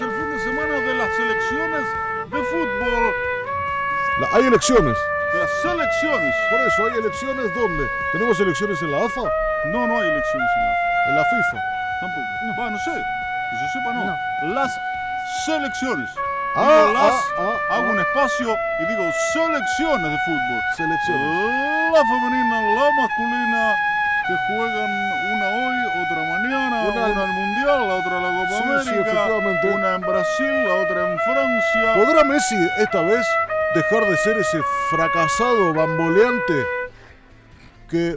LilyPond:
\new Staff \with { instrumentName = "trumpet" } { \time 4/4 \tempo 4 = 52 a'2 b'4 cis''4 | d''4 e''4 cis''2 | dis''4 f''4 fis''2~ | fis''2 cis''4 d''4 |
e''4 fis''4 gis''4 a''4 | gis''4 fis''2 gis''4 | fis''4 e''4 dis''4 e''4 | fis''8 e''8 dis''4 cis''4 b'4 | }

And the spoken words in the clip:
el fin de semana de las selecciones de fútbol. La- hay elecciones. De las selecciones. Por eso, hay elecciones ¿dónde? ¿Tenemos elecciones en la AFA? No, no hay elecciones en la AFA. ¿En la FIFA? Tampoco. No. Va, no sé. Que yo sepa, no. No. Las selecciones. Ah, las, ah, ah, hago un espacio y digo selecciones de fútbol. Selecciones. La femenina, la masculina, que juegan una hoy, otra mañana, Una al Mundial, la otra a la Copa Sí, América, una en Brasil, la otra en Francia. ¿Podrá Messi esta vez dejar de ser ese fracasado bamboleante que